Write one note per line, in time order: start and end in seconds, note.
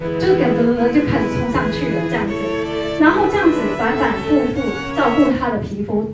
0.00 0.75 E3
0.00 0.75 G#3
0.00 0.76 B3
0.00 0.77 E4
0.75 1.51 G#3
0.75 1.50 B3
0.75 1.51 E4
0.75 2.27 B4
1.50 2.27 E3
1.50 3.40 E4
1.50 2.27 G#4
2.27 3.05 A3
2.27 3.03 A4
2.27 2.64 C#5
2.64 3.02 D5
3.05 3.24 G#3
3.05 3.81 B4
3.05 4.55 E5
3.26 3.43 A3
3.40 3.78 G#3
3.40 3.78 D4
3.78 4.54 A3
3.78 5.32 C#4
3.78 4.56 A4
4.55 5.31 A#3
4.55 5.31 C#5
4.55 4.93 F#5
4.94 5.32 E5